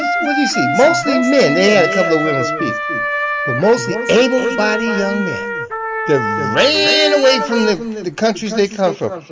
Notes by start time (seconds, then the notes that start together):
0.00 F5
0.25 G5
0.53 F5
1.03 E5
2.58 D5
3.62 A#4
5.70 A4
6.74 G4
7.22 A4
7.50 A#4